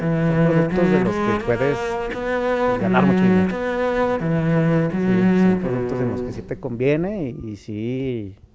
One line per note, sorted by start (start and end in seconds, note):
0.00 0.70 E3
0.71 1.06 F#3
1.06 1.40 G#3
1.40 2.10 A#3
2.13 2.79 B3
2.79 3.49 F#3
3.50 4.20 B3
4.20 4.90 E3
4.92 5.62 F#3
5.62 6.32 B2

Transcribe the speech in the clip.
Son productos de los que puedes pues, ganar mucho dinero. Sí, son productos en los que sí te conviene y, y sí,